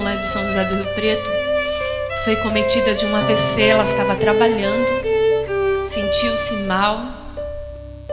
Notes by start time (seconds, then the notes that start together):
0.00 E5
0.83 D5
2.09 E5
2.53 C5
2.95 D5
3.58 C5
3.79 B4
4.18 A4
4.62 C5
5.02 A4
5.47 G4
5.91 D5